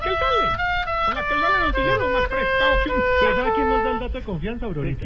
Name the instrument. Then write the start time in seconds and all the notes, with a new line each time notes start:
oboe
0.00 E5
0.57 F5
0.86 E5
1.15 D5
1.73 C5
1.98 B4
2.30 C5
2.88 B4
3.44 A4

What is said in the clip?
que él sale. Con la que él sale en el noticiero, más prestado que un... Pero ¿sabe quién nos da el dato de confianza, Aurorita?